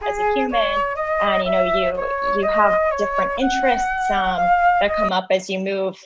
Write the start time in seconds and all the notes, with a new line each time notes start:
0.01 G#4
0.50 C#5
0.95 D#5
1.45 E5
1.96 C#5
2.42 D#5
2.90 C#5
3.40 F#5
4.35 F5
4.87 D#5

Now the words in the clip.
as a human and you know you you have different interests um, that come up as you move